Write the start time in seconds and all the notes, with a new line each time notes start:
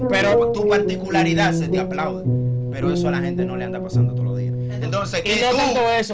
0.00 B3
0.30 A#3
0.57 G#3
0.83 F#3
1.10 E3
1.70 F#3
2.24 B2
2.82 F3
3.36 F#3
3.92 B2